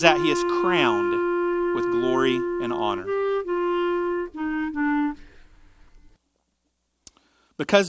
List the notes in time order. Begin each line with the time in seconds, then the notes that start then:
0.00 F4
3.04 G4
3.44 F4
4.34 D#4
4.71 D4